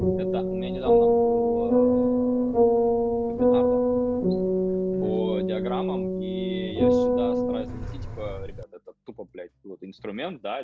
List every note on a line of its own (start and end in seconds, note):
0.00 0.85 F#3
0.85 1.69 A#3
1.69 2.54 B3
2.54 3.38 A#3
3.38 4.22 B3
4.22 6.76 F#3
6.79 7.63 B3